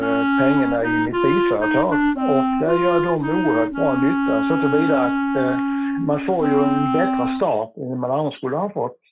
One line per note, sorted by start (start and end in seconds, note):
0.00 0.79 C#4
0.81 1.08 D#4
1.10 1.58 F4
1.58 1.84 D#4
1.88 2.14 D4
2.14 2.65 C4
2.65 3.18 F4
3.18 3.70 D#4
3.70 6.36 C#4
6.38 7.43 C4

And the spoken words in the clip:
eh, pengarna i mitt biföretag. Och där gör de oerhört bra nytta så tillvida att eh, man får ju en bättre start än man annars skulle ha fått.